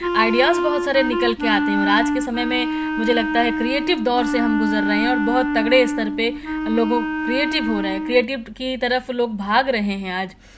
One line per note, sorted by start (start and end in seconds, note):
0.01 0.91 F4
0.91 1.10 D#4
1.10 1.33 F4
1.38 2.29 D4
2.30 4.12 D#4
4.12 6.41 D4
6.42 8.24 D#4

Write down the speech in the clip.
आइडियाज़ बहुत सारे निकल के आते हैं। और आज के समय में मुझे लगता है क्रिएटिव दौर से हम गुजर रहे हैं और बहुत तगड़े स्तर पे लोगों क्रिएटिव हो रहे हैं। क्रिएटिव की तरफ़ लोग भाग रहे हैं आज।